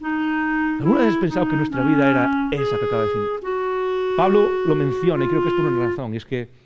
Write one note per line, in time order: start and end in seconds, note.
0.00 0.81 D#4
0.81 1.24 E4
1.26 1.69 D#4
1.69 2.54 C#4
2.54 3.39 G#4
3.42 5.12 F#4
5.12 5.98 F4